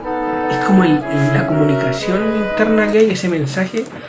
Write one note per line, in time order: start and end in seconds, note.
0.00 0.98 B3
0.00 0.99 D#4
0.00 1.00 A4
0.00 1.00 F#5
1.00 1.99 C#4
1.00 1.48 E4
1.00 1.50 G#4
1.00 1.98 E5
1.48 1.96 F#4
1.48 2.00 A#4
1.96 2.93 G#3
1.96 2.45 G#4
1.96 2.93 B4
1.96 2.93 D#5
2.50 2.93 D#4